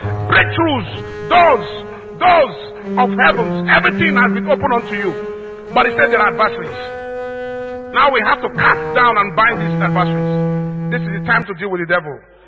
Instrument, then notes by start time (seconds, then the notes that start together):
double bass
0.01 G#2
0.94 G#3
2.84 G3
3.35 F3
3.82 G3
4.75 G#3
5.71 A#3
6.68 B3
8.55 D#3
9.54 E3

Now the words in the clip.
Breakthroughs, doors, doors of heavens. Everything has been opened unto you. But he said there are adversaries. Now we have to cast down and bind these adversaries. This is the time to deal with the devil.